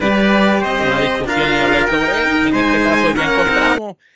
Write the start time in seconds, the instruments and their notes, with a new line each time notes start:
0.00 cello G3 G4, trumpet B4, violin D5
0.60 cello C4, trumpet C5, violin D#5
1.24 cello D4 F4, trumpet A#4, violin F5
1.86 cello D#4, violin G5
2.51 cello G#3, trumpet C5, violin G#5
3.15 cello A#3 C#4, trumpet A#4, violin F#5
3.45 cello C4 D#4